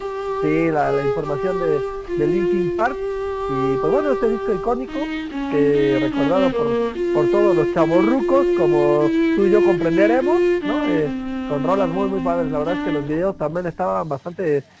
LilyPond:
\new Staff \with { instrumentName = "viola" } { \time 4/4 \tempo 4 = 147 g'2 gis'4 g'4~ | g'4 f'2 g'4~ | g'1 | dis'4 cis'4 dis'4 cis'8 c'8 |
ais4 f'2 e'4 | f'2 e'4 f'4 | e'4 f'4 d'4 c'4~ | c'2. d'4 | }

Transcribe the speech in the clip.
sí, la, la información de, de Linkin Park. Y pues bueno, este disco icónico que recordado por por todos los chavorrucos, como tú y yo comprenderemos, ¿no? Eh, con rolas muy muy padres. La verdad es que los videos también estaban bastante,